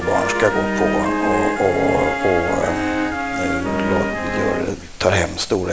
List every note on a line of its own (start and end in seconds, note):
0.00 0.26 A#3
0.00 0.52 F4
0.00 1.07 A#4
0.00 0.52 D5
0.27 0.52 G#3
0.52 1.04 G3
0.52 1.57 D#4
0.52 1.04 D#5
1.04 1.56 G#3
1.04 3.64 G#4
1.04 1.55 C5
1.55 2.08 C#3
1.55 2.62 C#4
1.55 2.59 F5
2.08 2.60 C#4
2.61 3.10 C4
2.61 3.13 D#4
2.61 3.10 F#5
3.10 3.62 C#4
3.10 4.15 C#4
3.10 3.62 F5
3.64 4.16 G3
3.64 4.12 A#4
3.64 4.68 D#5
4.12 4.67 G#3
4.12 4.67 C4
4.12 4.64 G#4